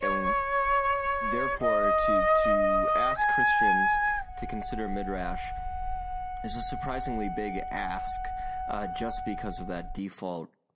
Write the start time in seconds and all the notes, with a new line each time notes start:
0.01 C#5
1.59 D#5
3.15 G#5
4.20 F#5